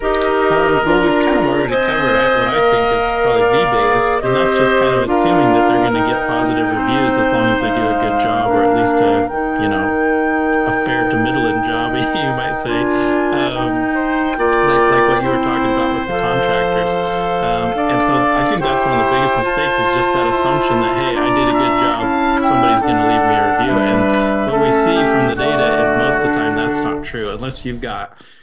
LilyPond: <<
  \new Staff \with { instrumentName = "flute" } { \time 4/4 \tempo 4 = 71 dis''4 ais''4 gis''4 f''4~ | f''4 dis''4 f''4 g''4~ | g''4 f''2 g''4~ | g''2. gis''4 |
g''2. f''4~ | f''2 g''4 a''4~ | a''4 ais''4 a''8 g''8 fis''4 | e''2 d''4 a'4 | }
  \new Staff \with { instrumentName = "oboe" } { \time 4/4 ais'2 dis''2 | d''4 c''4 ais'2 | c''2 ais'2~ | ais'1~ |
ais'8 c''8 d''4 c''2~ | c''4 d''4 c''2~ | c''4 d''8 e''8 f''8 e''8 a'4 | b'4 a'8 g'8 fis'2 | }
  \new Staff \with { instrumentName = "clarinet" } { \time 4/4 g'4 f'4 c''4 ais'4~ | ais'8 gis'8 g'4 f'4 dis'4~ | dis'2 d'4 dis'4~ | dis'2. f'4 |
dis'4 f'4 e'4 a'4~ | a'2 g'4 f'4~ | f'2 e'4 d'4~ | d'4 cis'4 a4 d'4 | }
  \new Staff \with { instrumentName = "bassoon" } { \time 4/4 dis'4 d'4 c'4 ais4~ | ais4 c'4 d'4 dis'4 | c'4 gis4 ais4 dis4~ | dis2 dis'4 d'4 |
dis'4 ais4 c'4 f4~ | f4 d'4 e'4 f'4 | e'4 d'4 cis'4 d'4 | g4 a4 d2 | }
>>